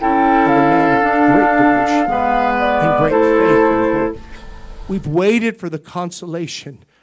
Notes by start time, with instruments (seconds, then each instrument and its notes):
0.00 bassoon C#4, clarinet E4, oboe A4, flute G5
0.47 flute F5
1.01 clarinet D4, bassoon D4
2.06 bassoon G#3, clarinet B3, oboe B4
2.59 flute D5
3.08 bassoon A3, clarinet E4, oboe A4, flute C5